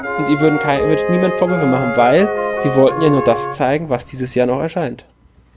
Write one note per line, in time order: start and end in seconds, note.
0.00 0.71 C#4
0.00 0.40 F4
0.00 0.37 G#4
0.00 0.74 F5
0.39 0.74 F#4
0.39 0.75 A#4
0.73 1.09 G#3
0.73 2.17 G#4
0.73 1.45 C5
0.73 1.46 D#5
1.11 1.44 F#3
1.44 1.78 F3
1.44 2.17 C#5
1.44 2.16 F5
1.78 2.14 C#3
2.16 2.89 G#3
2.16 2.35 F#4
2.16 2.87 C5
2.16 2.88 D#5
2.35 2.53 F4
2.55 2.87 F#4
2.87 3.61 C#3
2.87 3.58 F4
2.87 3.59 G#4
2.87 3.60 C#5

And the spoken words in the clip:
Und die würden kein, würde niemand Vorwürfe machen, weil sie wollten ja nur das zeigen, was dieses Jahr noch erscheint.